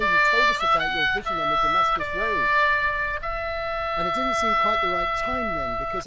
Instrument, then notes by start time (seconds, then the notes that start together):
oboe
0.00 D5
0.59 E5
0.79 F#5
1.25 E5
1.99 D5
3.22 E5